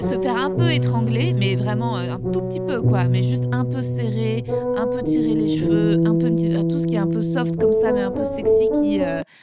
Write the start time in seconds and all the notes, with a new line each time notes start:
0.01 F#3
0.56 B2
2.23 F#3
2.82 B2
4.48 B3
5.03 D#3
5.61 E3
7.58 A3
7.85 B3
8.14 C#4
8.43 A3
8.70 D4
8.97 C#4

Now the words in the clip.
se faire un peu étrangler, mais vraiment euh, un tout petit peu, quoi. Mais juste un peu serré, un peu tirer les cheveux, un peu une petite- euh, tout ce qui est un peu soft comme ça, mais un peu sexy, qui, euh,